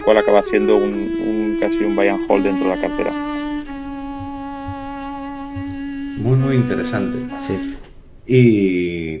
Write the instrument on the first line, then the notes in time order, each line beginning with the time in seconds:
viola
0.00 G#4
0.45 F#4
0.93 E4
2.28 C#4
2.73 D4
3.66 C#4
6.38 B3
7.28 C#4